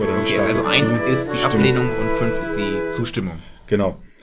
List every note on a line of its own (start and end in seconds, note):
0.00 0.30 A3
0.00 0.64 E4
0.00 0.95 A4
0.00 0.62 C#5
0.30 0.61 G#3
0.64 0.94 F#3
0.64 0.95 D4
0.64 1.25 D5
0.94 1.24 E3
0.94 1.26 E4
0.94 1.24 G#4
1.24 1.85 D3
1.24 1.87 F#4
1.24 2.45 A4
1.24 1.56 C#5
1.56 3.09 B4
1.86 3.08 E3
1.86 3.09 E4
2.45 3.07 G#4